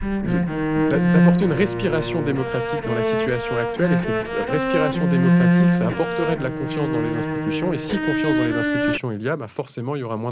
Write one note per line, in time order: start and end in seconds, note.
0.01 0.25 G3
0.26 0.46 F3
0.46 0.93 D#3
0.93 1.40 F3
1.44 2.36 A#2
2.36 2.82 A#3
2.82 3.29 A3
3.29 3.76 A#3
3.80 4.03 F3
4.03 4.25 A3
4.25 4.47 A#3
4.47 4.94 C4
4.94 5.88 F3
5.92 6.36 A#3
6.36 7.89 D#3
7.92 8.50 D#4
8.50 8.97 D4